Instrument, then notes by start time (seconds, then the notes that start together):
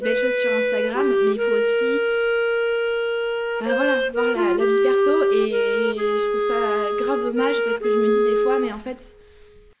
clarinet
0.00 B4
0.94 G4
1.35 A#4
3.65 C5
4.13 A#4
4.35 F4
4.58 G4
5.49 A#4
5.95 G#4
7.33 A#4
7.80 G#4